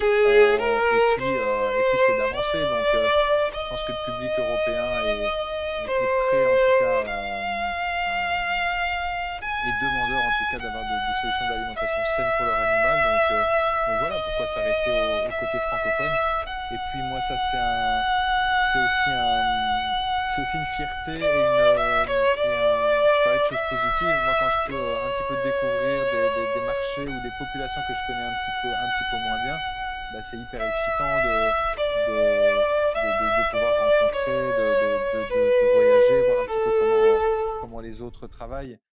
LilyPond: \new Staff \with { instrumentName = "violin" } { \time 4/4 \tempo 4 = 51 gis'8 ais'8 c''4 d''4 dis''4~ | dis''4 c''4 f''2 | gis''4 fis''4 e''2 | dis''4 e''4 fis''2~ |
fis''2 d''8 e''16 cis''16 d''4 | e''4 cis''2 fis''4~ | fis''2 e''4 d''4 | e''8 d''8 cis''4 b'4 a'4 | }